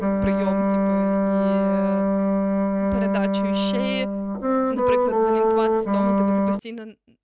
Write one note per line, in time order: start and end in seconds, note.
0.00 4.39 G3
4.40 4.75 C4
4.75 5.10 B3
5.10 5.83 A3
5.85 6.58 G3